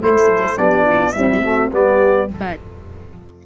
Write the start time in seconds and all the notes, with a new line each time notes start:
0.00 A3 E4 A4 C5
0.57 B3 D4 G4 D5
0.84 F4
1.12 G3 C4 E4 E5
1.42 A3 F#4
1.71 G3 B3 G4 D5